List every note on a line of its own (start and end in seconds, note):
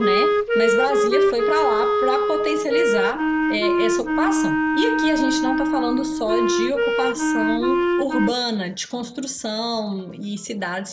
0.00 0.44 G#4
0.47 0.89 A#4
0.89 1.10 G#4
1.10 1.32 G4
1.36 2.67 G#4
2.67 3.12 A#4
3.14 3.58 D#4
3.58 4.02 F4
4.02 6.25 D#4
6.25 6.70 F4
6.73 7.15 A#4
7.15 7.59 D#4
7.59 8.04 F4
8.07 8.29 D#4